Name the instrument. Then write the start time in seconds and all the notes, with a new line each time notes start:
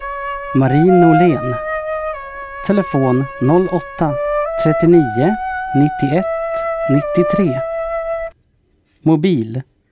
flute
0.00 C#5
0.64 F#5
0.86 F5
1.28 D#5
2.13 C#5
4.05 D5
4.45 E5
4.90 F#5
6.16 E5
7.01 D5
7.45 E5